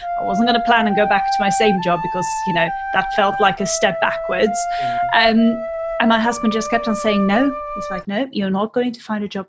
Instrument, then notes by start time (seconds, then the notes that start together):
flute
0.00 F5
0.87 G5
1.77 A5
2.67 G5
3.57 E5
4.44 F5
5.34 E5
6.23 D5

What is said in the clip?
I wasn't going to plan and go back to my same job because you know that felt like a step backwards. Mm-hmm. um and my husband just kept on saying, No. He's like, No, you're not going to find a job.